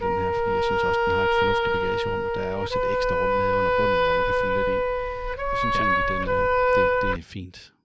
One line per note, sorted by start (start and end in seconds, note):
0.00 2.69 A#4
2.70 5.37 B4
5.37 6.26 C#5
6.26 7.16 B4